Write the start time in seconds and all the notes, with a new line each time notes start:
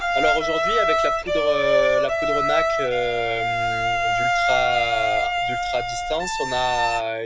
0.00 F5
0.40 E5
1.26 D5
2.08 E5
2.90 F5
6.19 A5